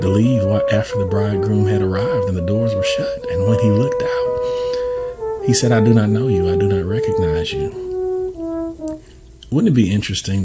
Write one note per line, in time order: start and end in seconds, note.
0.00 0.21 B4
0.22 0.85 C#5
0.88 1.08 B4
1.08 1.29 A4
1.30 1.48 G4
1.48 1.90 F#4
1.91 2.33 B4
2.35 3.20 C#5
3.20 5.18 B4
5.18 5.39 A4
5.39 5.59 G4
5.59 6.02 A4
6.04 6.85 G4
6.85 7.49 A4
7.49 7.71 G4
7.71 8.34 F#4
8.34 8.76 E4
8.78 9.00 D#4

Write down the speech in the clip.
to leave after the bridegroom had arrived and the doors were shut. And when he looked out, he said, I do not know you. I do not recognize you. Wouldn't it be interesting